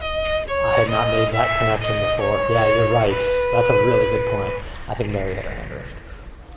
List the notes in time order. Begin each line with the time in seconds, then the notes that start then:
0.00 D#5
0.48 C#5
0.88 D#5
1.32 E5
1.81 D#5
2.20 C#5
3.09 B4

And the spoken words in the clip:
I had not made that connection before. Yeah, you're right. That's a really good point. I think Mary had her hand raised.